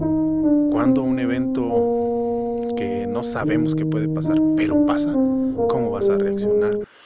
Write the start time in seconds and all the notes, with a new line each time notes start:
0.00 D#4
0.42 D4
0.83 C4
1.68 A#3
3.41 D#3
4.24 D#4
4.70 D4
5.12 C4
5.57 A#3
5.98 G3
6.40 G#3